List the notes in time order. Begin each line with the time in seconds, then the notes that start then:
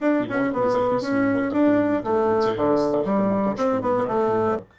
0.00 D4
0.29 C#4
0.52 B3
1.01 C#4
1.52 D4
2.03 A3
2.56 D3
3.04 G3
3.56 C4
3.81 B3
4.07 A3